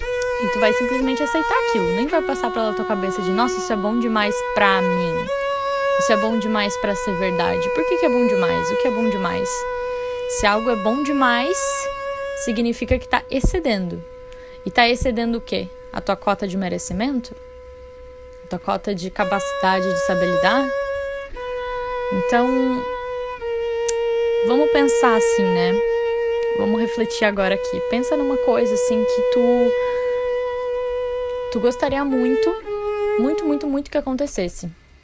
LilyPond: \new Staff \with { instrumentName = "violin" } { \time 4/4 \tempo 4 = 57 b'4 ais'4 fis'2 | b'4 cis''4 b'2~ | b'2 cis''2 | b'1~ |
b'2~ b'16 cis''4.~ cis''16~ | cis''16 b'2 ais'4.~ ais'16~ | ais'2 b'2~ | b'2~ b'8 a'8 gis'4 | }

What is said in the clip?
E tu vai simplesmente aceitar aquilo, nem vai passar pela tua cabeça de, nossa, isso é bom demais pra mim. Isso é bom demais para ser verdade. Por que, que é bom demais? O que é bom demais? Se algo é bom demais, significa que está excedendo. E está excedendo o quê? A tua cota de merecimento? A tua cota de capacidade de saber lidar? Então, vamos pensar assim, né? Vamos refletir agora aqui. Pensa numa coisa assim que tu tu gostaria muito, muito, muito, muito que acontecesse.